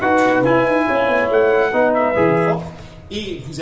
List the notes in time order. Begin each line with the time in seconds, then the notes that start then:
0.00 D#4 F#4 B4 F#5
0.44 E4 G#5
0.65 D#4
0.86 C#4 C#5
1.07 B3
1.30 A3 F#5
1.72 B3 D#4 B4
1.94 E5
2.15 E3 G#4